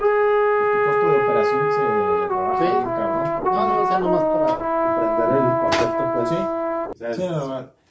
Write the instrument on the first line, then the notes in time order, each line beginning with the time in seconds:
trombone
0.00 G#4
2.29 F#4
2.84 E4
3.44 F#4
4.03 D#4
4.59 E4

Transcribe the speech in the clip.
pues tu costo de operación se rebaja Sí. bien cabrón. Porque No, o sea, nomás para comprender el concepto, pues. Sí. O sea, Sí, es- no, no,